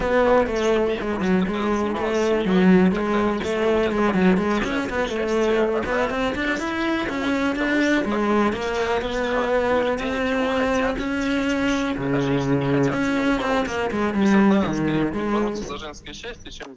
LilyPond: \new Staff \with { instrumentName = "cello" } { \time 4/4 \tempo 4 = 123 b4 a4 gis8 fis8 gis4 | a4 fis4 gis4 a4 | gis8 fis8 gis8 cis'8 b8 a4. | b8 c'8 d'8 e'4 cis'4 d'8~ |
d'8 gis4 ais4 b4.~ | b8 c'2 cis'4.~ | cis'8 cis2 cis'4 c'8 | ais8 gis8 g4 dis4 gis4 | }